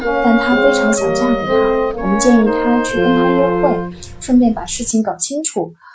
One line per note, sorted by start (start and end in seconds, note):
0.00 0.49 A#3
0.00 0.50 C#4
0.00 1.46 C#5
0.00 0.96 F5
0.50 0.98 G#3
0.50 0.97 C4
0.96 1.46 G3
0.96 1.45 A#3
0.96 1.93 D#5
1.45 1.93 A3
1.45 1.93 C4
1.45 1.94 C5
1.93 2.90 A#3
1.93 2.42 C#4
1.93 2.91 A#4
1.93 2.45 C#5
2.42 2.90 D#4
2.42 3.90 C5
2.91 3.91 F3
2.91 3.89 F4
2.91 3.87 A4